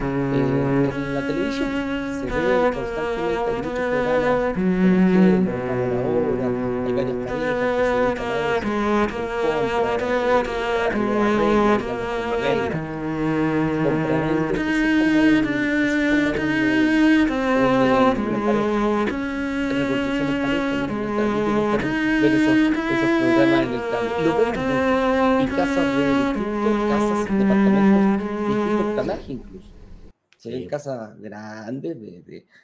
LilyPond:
\new Staff \with { instrumentName = "cello" } { \time 4/4 \tempo 4 = 66 cis4 cis'4. b8 ais4 | b4 fis4 b,2 | b4 ais8 gis8 ais4 b8 ais8 | gis4 ais4 dis2 |
dis'4 d'4 dis'4 c'4 | gis4 cis'2 gis4 | dis'4 e'4 ais4 c'4 | cis'4 gis4 g4 gis4 | }